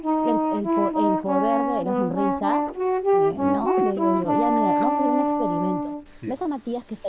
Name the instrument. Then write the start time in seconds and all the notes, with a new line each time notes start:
saxophone
0.00 D#4
0.61 E4
0.91 D#4
1.22 C#4
1.82 B3
2.12 C#4
2.39 D4
2.74 F#4
3.01 G4
3.33 C#4
3.62 F#4
3.94 E4
4.23 D4